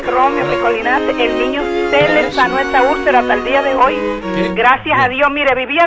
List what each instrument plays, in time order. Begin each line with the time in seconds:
0.00 cello A#3, violin F4 C#5, viola A#4
0.78 cello C4, violin D#4 D#5, viola G#4
1.17 viola F#4
1.56 cello C#4, viola F4, violin G#4 F5
1.93 cello B3, viola D#4
2.30 cello A#3, viola C#4, violin F#4 F#5
3.07 cello B3, viola B3, violin D#5
3.42 cello A#3, viola C#4
3.82 cello G#3, viola D#4, violin G#4 B4
4.20 cello F#3, viola E4, violin A#4 C#5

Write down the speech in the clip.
cromio picolinate, el niño se le sanó esa úlcera hasta el día de hoy. Gracias a Dios, mire, vivía